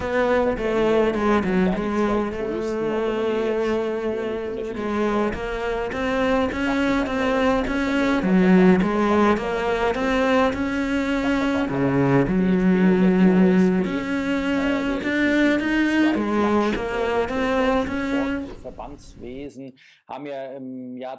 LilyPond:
\new Staff \with { instrumentName = "cello" } { \time 4/4 \tempo 4 = 104 b4 a4 gis8 fis8 gis4 | a1~ | a16 gis4 ais4 c'4 cis'8.~ | cis'16 c'4 cis'4 fis4 gis8.~ |
gis16 ais4 c'4 cis'4.~ cis'16~ | cis'16 cis4 fis2~ fis8. | cis'2 d'4 dis'4 | gis4 ais4 c'4 cis'4 | }